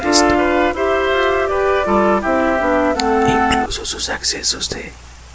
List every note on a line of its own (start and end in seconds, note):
0.00 0.73 D4
0.00 0.75 F4
0.00 0.37 A4
0.00 0.73 F5
0.37 0.74 B4
0.73 1.09 E4
0.73 1.84 G4
0.73 1.48 C5
0.73 1.47 E5
1.12 1.48 F4
1.47 1.85 G4
1.47 1.86 B4
1.47 2.20 D5
1.84 2.23 G3
1.84 2.20 F4
1.84 2.21 A4
2.20 2.60 C4
2.20 2.56 E4
2.20 2.94 G4
2.20 2.95 E5
2.59 2.95 B3
2.59 2.94 D4
2.94 3.66 A3
2.94 3.66 C4
2.94 3.66 A4
2.94 3.66 F#5